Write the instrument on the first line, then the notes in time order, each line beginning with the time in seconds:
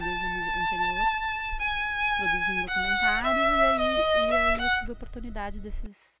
violin
0.00 A5
1.58 G#5
2.67 F#5
3.24 E5
3.77 D#5
4.30 E5
4.58 F#5